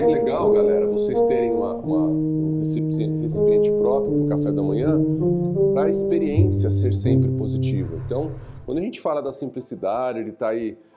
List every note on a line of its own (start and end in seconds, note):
0.00 0.37 A#3
0.40 1.13 G#3
1.13 1.83 A#3
1.83 3.31 D#3
3.34 4.07 G#3
4.07 4.81 D3
4.82 5.19 D#3
5.20 5.54 F3
5.54 6.28 G3
6.34 7.04 G2
7.04 7.78 C3